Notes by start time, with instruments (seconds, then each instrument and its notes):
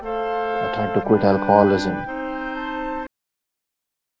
0.00 bassoon A3, clarinet A4, oboe C5, flute F5
1.01 bassoon G3, clarinet D4, oboe B4, flute G5
2.04 bassoon C4, clarinet D#4, oboe C5
2.54 flute A5